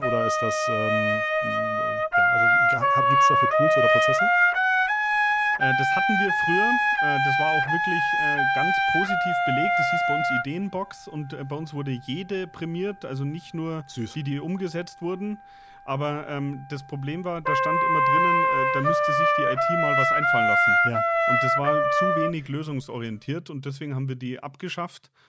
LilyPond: \new Staff \with { instrumentName = "trumpet" } { \time 4/4 \tempo 4 = 86 dis''2. f''4 | cis''4 dis''4 f''8 fis''8 gis''4 | g''4 gis''4 g''4 gis''4 | g''4 f''2 g''4~ |
g''1~ | g''1~ | g''4 c''2 d''4 | e''4 f''4 e''4 d''4 | }